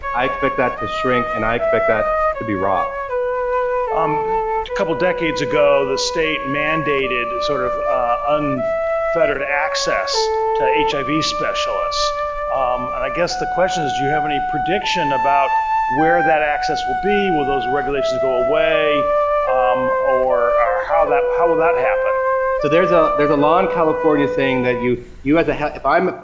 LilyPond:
\new Staff \with { instrumentName = "flute" } { \time 4/4 \tempo 4 = 77 cis''4 dis''4 e''8 dis''8 cis''4 | b'4 a'4 b'2 | cis''4 d''2 e''4 | cis''4 a'4 d''2~ |
d''4 fis''2 a''4~ | a''8 g''8 fis''2 e''4 | d''4 c''4 d''8 c''16 d''16 b'4 | c''4 d''4 b'2 | }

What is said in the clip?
I expect that to shrink, and I expect that to be robbed. Um, a couple decades ago, the state mandated sort of uh, unfettered access to HIV specialists. Um, and I guess the question is, do you have any prediction about where that access will be? Will those regulations go away? Um, or, or how that how will that happen? So there's a there's a law in California saying that you you as a if I'm